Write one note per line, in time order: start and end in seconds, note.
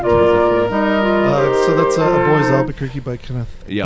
0.00 0.69 A#3
0.00 0.66 F4
0.00 1.99 A#4
0.00 0.68 D5
0.68 1.35 G3
0.68 1.01 D#4
0.68 1.35 D#5
1.01 1.34 F4
1.35 2.03 D#3
1.35 2.01 G4
1.35 2.67 C5
1.99 2.69 F3
1.99 2.34 F4
1.99 2.65 A4
2.34 2.67 D#4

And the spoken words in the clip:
There before. Yeah. Uh, so that's uh, a boys Albuquerque by Kenneth yeah.